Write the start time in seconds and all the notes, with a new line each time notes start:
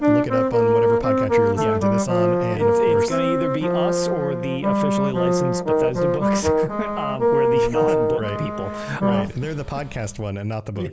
0.00 D4
0.29 C4
0.51 A#3
1.02 C4
1.28 A#3
1.55 A3
1.79 G3
2.07 F3
2.58 A#3
3.08 C4
3.60 F3
4.61 G3
5.13 F3
5.64 D#3
5.94 F3
6.19 G3
6.41 D#3
6.68 G#3
7.18 A#3
7.72 D#3
8.21 G#3
9.00 G3